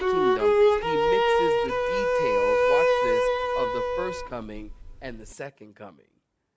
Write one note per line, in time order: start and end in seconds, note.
0.00 0.39 F#4
0.39 0.81 G#4
0.81 1.68 A#4
1.68 4.29 B4